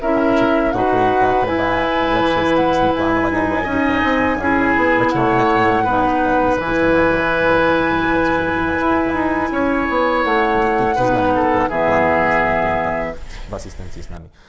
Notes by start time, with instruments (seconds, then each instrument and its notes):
0.00 bassoon C#4, clarinet E4, oboe A#4, flute E5
0.71 bassoon D#4, clarinet F#4, oboe B4, flute F#5
1.46 clarinet E4, bassoon E4, flute G#5
2.19 bassoon E3
2.55 flute F#5
2.93 bassoon E4, flute G#5
3.31 bassoon D#4
3.63 bassoon C#4, clarinet D#4, oboe D#5
4.03 bassoon C4
4.37 bassoon C#4, clarinet E4, oboe G#4
4.76 bassoon B3
5.09 bassoon A3, oboe C#5, flute F#5
5.83 bassoon B3, clarinet D#4, oboe B4
6.59 bassoon E3, clarinet E4, flute G#5
8.79 bassoon E4
9.13 bassoon D#4
9.50 bassoon C#4, oboe C#5
9.89 bassoon B3
10.23 bassoon A3, flute F#5
10.95 bassoon B3, clarinet D#4, oboe B4
11.35 oboe A4
11.69 bassoon E3, clarinet B3, oboe G#4, flute E5